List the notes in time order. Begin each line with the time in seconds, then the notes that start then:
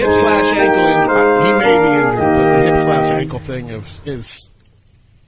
0.00 G#3 D#4 C5 G#5
0.56 A#3 G4 G5
1.07 G#3 C5 F5
1.60 A#3 D4 A#4
1.92 G#4
2.15 D#3 A#3 G4 D#5